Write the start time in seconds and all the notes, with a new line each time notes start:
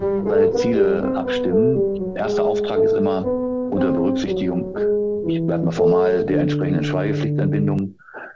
0.00 G3
0.25 A3
0.54 B3
0.74 G3
1.02 C4
1.24 B3
1.49 A3
1.74 G3
1.98 F#3
2.23 G#3
2.73 A3
3.23 B3
3.75 C4
4.26 F#3
4.74 G#3
5.22 E3
5.77 A3
6.25 D3